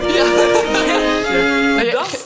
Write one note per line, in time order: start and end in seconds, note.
0.00 0.62 A#3
0.00 0.61 F4
0.00 0.90 A#4
0.00 0.61 D5
0.64 1.22 C4
0.64 1.23 D#4
0.64 1.23 D#5
0.90 1.81 G#4
1.22 1.82 C#4
1.22 1.82 F5